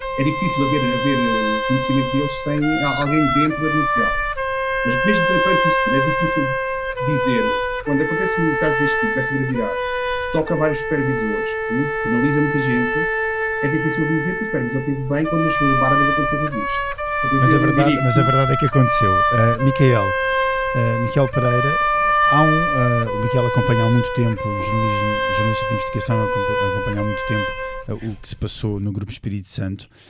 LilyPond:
\new Staff \with { instrumentName = "oboe" } { \time 4/4 \tempo 4 = 69 c''2. f''8 e''8 | d''4 c''2. | b'4 a'2 b'4 | a'1~ |
a'4. d''4. cis''8 d''8~ | d''8 e''4 d''4 c''4.~ | c''8 d''2 b'4. | c''2 b'4 c''4 | }